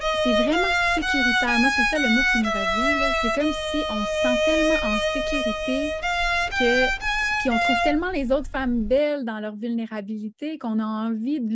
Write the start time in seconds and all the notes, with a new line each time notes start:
0.00 D#5
0.51 F5
1.02 F#5
1.47 G#5
1.94 F#5
2.43 E5
3.40 D#5
6.02 F5
6.51 G5
7.00 G#5
7.50 F5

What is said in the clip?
C'est vraiment sécuritaire. Moi, c'est ça le mot qui me revient. C'est comme si on se sent tellement en sécurité que puis on trouve tellement les autres femmes belles dans leur vulnérabilité qu'on a envie de